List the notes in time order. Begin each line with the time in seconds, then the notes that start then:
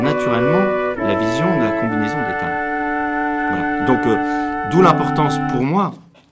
0.00 B3 F#4 B4 D5
0.95 C#4 E4 A4 E5
1.87 D4 F#5
4.69 D3 C4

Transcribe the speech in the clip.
naturellement la vision de la combinaison des talents. Voilà. Donc euh, d'où l'importance pour moi.